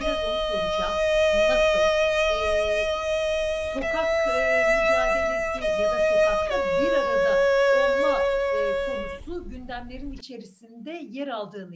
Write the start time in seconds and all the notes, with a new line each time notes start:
0.00 D#5
3.81 E5
5.61 D#5
6.50 C#5